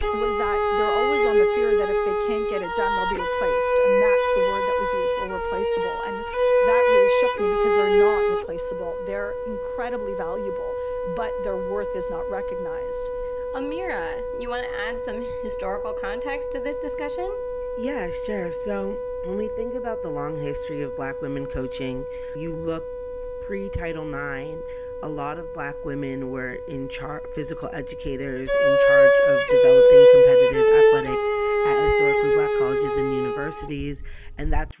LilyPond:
\new Staff \with { instrumentName = "violin" } { \time 4/4 \tempo 4 = 57 gis'2~ gis'8 ais'8 b'4~ | b'4 ais'4 b'4 gis'4 | b'1~ | b'1~ |
b'1~ | b'1~ | b'2. cis''4 | b'4 a'8 gis'2~ gis'8 | }